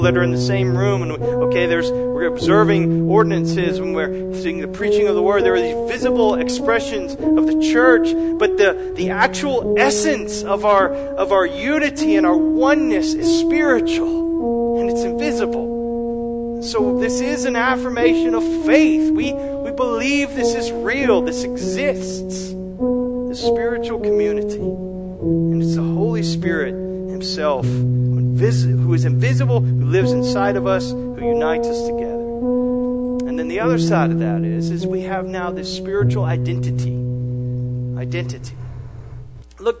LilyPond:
\new Staff \with { instrumentName = "tuba" } { \time 4/4 \tempo 4 = 50 b,4 b4 e4 fis4 | gis8 ais8 b8 cis'8 dis'8 e'8 fis'8 fis8 | gis4 cis'4 dis'4 e'4 | ais2 b4 e'8 dis'8 |
cis'4 ais8 b8 fis4 b8 ais8 | gis8 fis8 e4 fis4 b,4~ | b,4 b4 ais4 b4 | e4 fis4 b,2 | }